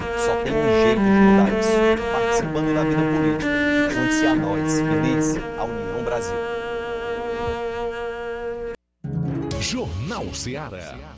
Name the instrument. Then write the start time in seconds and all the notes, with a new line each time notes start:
cello
0.00 A#3
0.49 A3
0.96 G3
1.50 A3
1.97 A#3
2.43 D#3
3.42 D4
3.93 D#4
4.37 D#3
5.38 A#3